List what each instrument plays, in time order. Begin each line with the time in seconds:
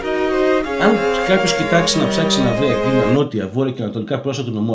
0.00 cello D#4, viola F#4, violin A#4 D#5
0.31 violin C5
0.63 cello C#4, viola G#4, violin C#5 F5
0.96 cello C4
1.26 cello A#3, viola A#4
1.59 cello G#3
1.91 cello G3, violin D#5
2.53 cello G#3, viola G#4, violin C5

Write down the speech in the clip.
αν κάποιος κοιτάξει να ψάξει να βρει ακίνητα νότια, βόρεια και ανατολικά πρόσωπα του νομού